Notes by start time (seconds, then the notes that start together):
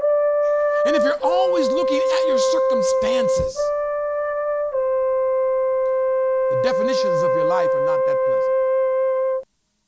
0.00 D5
1.20 C5
3.55 D5
4.72 C5